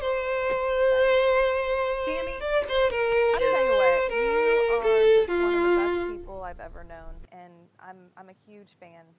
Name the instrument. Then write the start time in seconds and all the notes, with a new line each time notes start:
violin
0.00 C5
2.40 D5
2.68 C5
2.90 A#4
3.39 C5
4.09 A#4
4.83 A4
5.27 F4